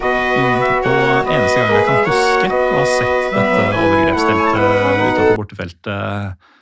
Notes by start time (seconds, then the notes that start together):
0.00 B2 F#4 B4 D#5
0.40 B3
0.60 E5
0.82 A#3 C#5 F#5
1.24 B3 B4 D#5
1.67 A#3 G#4
1.86 G#3 E5
2.04 A#3 F#4 C#5 F#5
2.48 B3 B4 D#5
3.31 G3 B3 E5
3.49 F#3
3.71 E3 E4 G#5
4.13 A3 C#5 F#5
4.37 G#5
4.46 A5
4.55 B3 B4 F#5
4.77 C#4
4.96 B2 D#4
5.16 A4